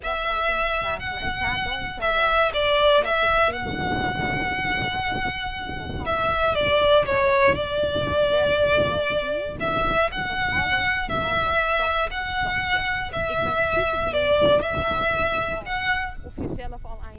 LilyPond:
\new Staff \with { instrumentName = "violin" } { \time 4/4 \tempo 4 = 119 e''2 fis''2 | e''4 d''4 e''4 fis''4~ | fis''1 | e''4 d''4 cis''4 d''4~ |
d''2. e''4 | fis''2 e''2 | fis''2 e''2 | d''4 e''2 fis''4 | }